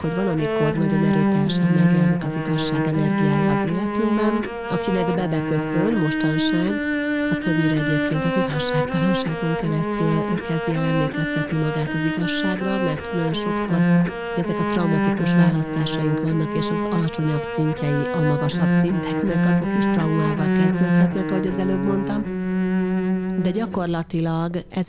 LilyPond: \new Staff \with { instrumentName = "cello" } { \time 4/4 \tempo 4 = 81 ais8 a8 g4 f4 dis4 | g4 gis4 ais4 dis4 | dis'4 d'4 dis'8 d'8 c'8 b8 | c'8 ais8 gis4 ais8 c'8 d'8 ais8 |
dis'8 d'8 c'8 ais8 gis8 f8 ais8 gis8 | g8 f8 dis4 gis4 ais4 | b4 f8 dis8 f8 g8 gis8 fis8 | f8 dis8 cis4 fis2 | }